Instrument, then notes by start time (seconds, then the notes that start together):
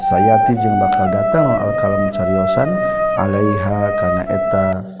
flute
0.00 G5
0.54 F#5
1.06 E5
1.58 D#5
2.11 E5
2.64 D#5
3.17 C#5
3.70 D#5
4.25 E5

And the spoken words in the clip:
sayati jeung bakal datang al kalam cariosan alaiha kana eta